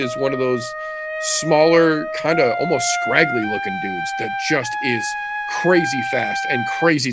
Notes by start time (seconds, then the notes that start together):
0.00 D#5
2.28 F5
3.42 G5
4.60 G#5
5.74 G5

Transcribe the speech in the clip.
is one of those smaller, kind of almost scraggly looking dudes that just is crazy fast and crazy